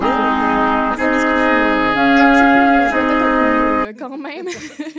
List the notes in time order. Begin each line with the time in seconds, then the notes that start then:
0.00 G#3 C4 D#4 G#4
0.97 C4 D#4 G#4 D#5
1.94 C#4 F5
2.88 C4 D#4 D#5